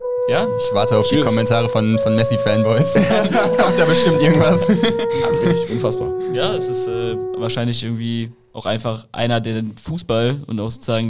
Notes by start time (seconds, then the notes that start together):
0.00 B4
1.90 C#5
3.32 B4
4.74 A#4
5.69 F#4